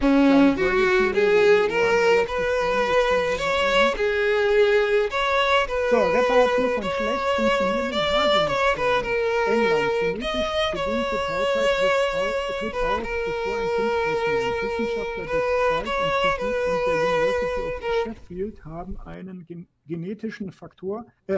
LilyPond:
\new Staff \with { instrumentName = "violin" } { \time 4/4 \tempo 4 = 106 cis'4 fis'4 gis'4 ais'4 | b'2 cis''4 gis'4~ | gis'4 cis''4 b'2 | cis''2 d''4 cis''8 b'8 |
ais'2 dis''4 cis''4~ | cis''2~ cis''8 b'8 ais'4~ | ais'2. b'4 | cis''4 b'2~ b'8 ais'8 | }